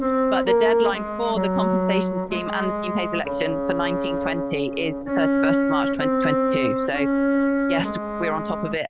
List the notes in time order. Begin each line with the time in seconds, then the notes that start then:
0.00 C4
0.45 A#3
0.92 G#3
1.34 F#3
2.30 G#3
3.23 C#3
5.04 C#4
5.97 C4
6.92 C#4
7.83 G#3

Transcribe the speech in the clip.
But the deadline for the compensation scheme and the scheme pays election for 1920 is the 31st of March 2022. So, yes, we're on top of it.